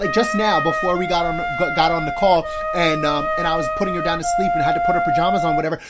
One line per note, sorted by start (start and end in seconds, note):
0.02 0.94 D#5
0.94 2.38 F5
2.40 4.20 D#5
4.21 5.63 F5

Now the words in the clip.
Like just now before we got on got on the call and um and I was putting her down to sleep and had to put her pajamas on whatever.